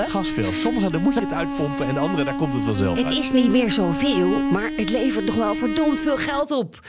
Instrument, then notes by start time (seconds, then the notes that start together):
viola
0.00 D#4
0.90 C#4
2.73 C4
3.67 C#4
4.57 D#4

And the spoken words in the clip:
Het gasveld. Sommige daar moet je het uitpompen en andere daar komt het wel zelf Het uit. is niet meer zoveel, maar het levert nog wel verdomd veel geld op.